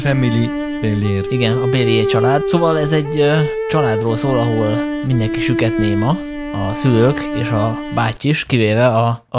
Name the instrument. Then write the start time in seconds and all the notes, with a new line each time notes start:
viola
0.00 D4
1.02 G4
3.04 A4
4.06 D4
5.10 E4
6.10 D4